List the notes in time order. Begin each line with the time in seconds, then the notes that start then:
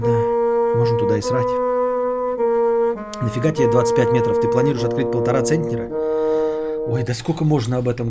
0.00 A#3
1.21 B3
2.36 A#3
2.94 G#3
3.55 A#3
4.74 A#2
5.88 D#3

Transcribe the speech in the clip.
да. Можно туда и срать. Нафига тебе 25 метров? Ты планируешь открыть полтора центнера? Ой, да сколько можно об этом